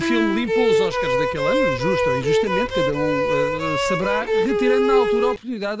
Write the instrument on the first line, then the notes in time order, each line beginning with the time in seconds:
violin
0.00 E4
0.47 A4
0.90 B4
1.36 C5
1.78 B4
2.24 A4
2.46 B4
2.70 C5
2.92 B4
3.58 C#5
4.01 B4
4.26 A4
4.48 G#4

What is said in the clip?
filme limpou os Oscars daquele ano, justo ou injustamente, cada um eh, saberá, retirando na altura a oportunidade